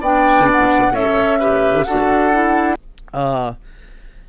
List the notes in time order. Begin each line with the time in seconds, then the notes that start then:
0.00 B3 D4 D5 G5
0.51 F#5
0.91 C#4 A4 C#5 E5
1.38 G4 B4
1.84 D4 F#4 A4 F#5
2.32 E4